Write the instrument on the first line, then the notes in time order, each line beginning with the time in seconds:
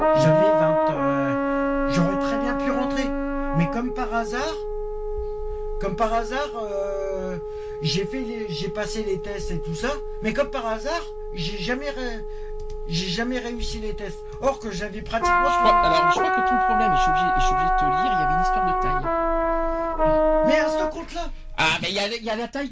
trombone
0.00 D#4
0.95 C#4
3.79 G#4
15.21 F4
16.18 F#4
19.03 E4
19.97 D#4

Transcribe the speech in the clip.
Mhm. J'avais 20, euh, j'aurais très bien pu rentrer. Mais comme par hasard, comme par hasard, euh, j'ai fait les, j'ai passé les tests et tout ça. Mais comme par hasard, j'ai jamais, ré- j'ai jamais réussi les tests. Or que j'avais pratiquement. Je crois, tout- alors, je crois que ton problème, et je suis obligé, et je suis obligé de te le dire, il y avait une histoire de taille. Mais à ce compte-là, Ah, mais il y a, il y a la taille.